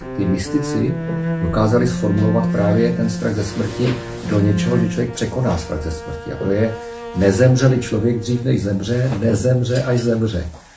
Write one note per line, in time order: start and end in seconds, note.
0.02 0.43 C3
0.43 0.85 D3
0.85 1.69 E3
1.69 3.38 F3
3.38 4.22 A#2
4.24 5.06 F3
5.06 8.43 A#3